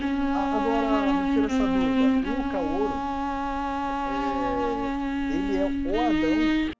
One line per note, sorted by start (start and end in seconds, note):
0.00 1.48 C#4
1.48 2.23 C4
2.24 5.93 C#4
5.93 6.68 D#4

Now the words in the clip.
agora, me tira essa dúvida. O Kaoro, é, ele é o Adão?